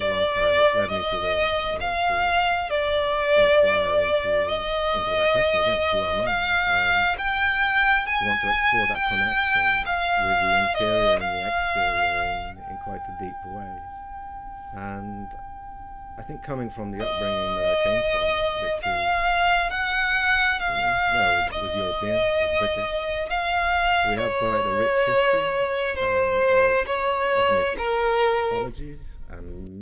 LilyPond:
\new Staff \with { instrumentName = "violin" } { \time 4/4 \tempo 4 = 67 d''4 dis''4 f''4 d''4~ | d''4 dis''2 f''4 | g''4 gis''4 g''4 f''4 | dis''8 f''4. g''2~ |
g''2. dis''4~ | dis''4 f''4 fis''4 f''4 | dis''2 f''4 cis''4~ | cis''4 c''4 cis''4 ais'4 | }